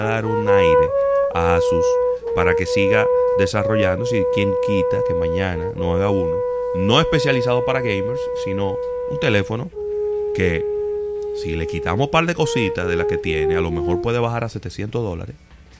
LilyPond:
\new Staff \with { instrumentName = "horn" } { \time 4/4 \tempo 4 = 136 gis'8 ais'8 b'4 cis''4 b'4~ | b'4 ais'4 b'2 | cis''4 b'2.~ | b'8 ais'8 b'2.~ |
b'1~ | b'2 gis'2~ | gis'1 | ais'4 gis'4 g'4 f'4 | }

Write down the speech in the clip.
dar un aire a Asus para que siga desarrollando, si quien quita que mañana no haga uno, no especializado para gamers, sino un teléfono que si le quitamos un par de cositas de las que tiene, a lo mejor puede bajar a 700 dólares.